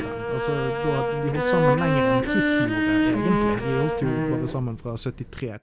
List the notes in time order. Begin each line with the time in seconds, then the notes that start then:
0.00 A#3
1.35 B3
1.78 C4
2.25 D4
2.68 D#4
3.13 G#3
3.58 A#3
4.02 D#3